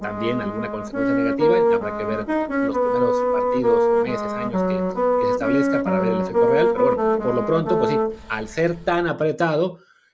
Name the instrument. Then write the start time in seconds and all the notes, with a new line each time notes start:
bassoon
0.00 G#3
0.92 C#4
1.38 A#3
1.79 G#3
2.27 D#4
2.48 C#4
2.71 B3
3.62 A#3
4.05 G#3
4.52 F#3
4.94 B3
5.40 C#4
5.85 F#3
6.33 A#3
6.75 B3
6.96 A3
7.18 G#3
7.64 A3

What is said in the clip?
también alguna consecuencia negativa y habrá que ver los primeros partidos o meses, años que, que se establezca para ver el efecto real, pero bueno, por lo pronto, pues sí, al ser tan apretado,